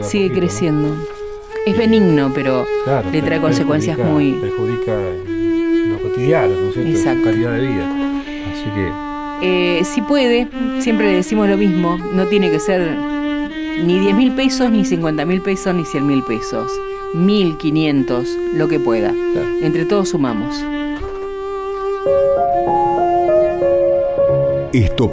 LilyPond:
\new Staff \with { instrumentName = "viola" } { \time 4/4 \tempo 4 = 80 gis'2 a'4 gis'4 | cis'4 fis'2 e'4 | fis'4 e'4 cis'4 d'4~ | d'2 c'8 d'8 dis'4 |
gis'4 d'4 dis'8 d'8 c'4 | g'1 | f'2. d'4 | g'2 f'2 | }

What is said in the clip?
de Sigue poquito, ¿no? creciendo. Es Y- benigno, pero Claro, le trae consecuencias muy... Perjudica en, en lo cotidiano, ¿no es cierto? En Su Exacto. calidad de vida. Así que, Eh, si puede, siempre le decimos lo mismo, no tiene que ser ni 10 mil pesos, ni 50 mil pesos, ni 100 mil pesos. 1.500, lo que pueda. Entre todos sumamos. Esto